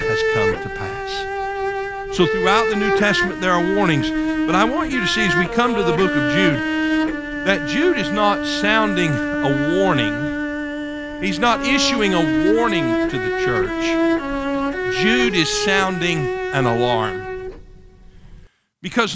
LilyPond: \new Staff \with { instrumentName = "cello" } { \time 4/4 \tempo 4 = 110 a'4 g'2. | a'4 g'8 f'8 dis'2~ | dis'4 f'4 ais4 d'4 | dis'4 d'2.~ |
d'1~ | d'4 cis'4 dis'4 e'4 | fis'4 e'4 cis'4 fis'4 | gis'4 fis'2. | }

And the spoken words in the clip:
has come to pass. So, throughout the New Testament, there are warnings, but I want you to see as we come to the book of Jude that Jude is not sounding a warning, he's not issuing a warning to the church. Jude is sounding an alarm. Because